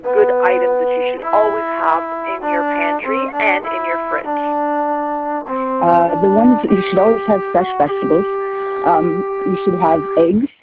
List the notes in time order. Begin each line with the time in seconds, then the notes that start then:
0.03 B3
1.21 E4
2.41 D4
3.04 C4
3.31 D4
3.63 E4
4.24 D4
5.47 C4
6.06 D4
6.68 G4
7.57 F#4
7.86 G4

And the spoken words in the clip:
good items that you should always have in your pantry and in your fridge? Uh, the ones you should always have fresh vegetables. Um, you should have eggs.